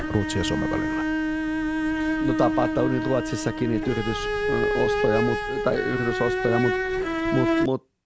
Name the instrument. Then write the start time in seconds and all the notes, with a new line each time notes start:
cello
0.00 D#4
3.82 G#4
5.74 F#4
7.02 E4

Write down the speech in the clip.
Ruotsin ja Suomen välillä? No tapahtuu nyt Ruotsissakin niitä yritysostoja, mut, tai yritysostoja, mutta mut, mut,